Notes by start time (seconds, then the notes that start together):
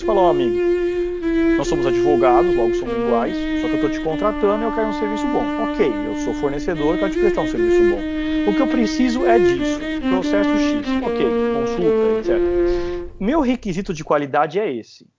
0.01 F4
1.22 E4
1.64 F4
2.85 A#3
3.26 D#4
4.10 D4
6.75 D#4
7.14 F4
7.35 D#4
7.56 F4
7.96 D#4
9.19 F4
9.58 D4
9.80 D#4
10.01 C4
10.22 D4
10.84 C4
11.02 A#3
11.82 A3
12.24 F3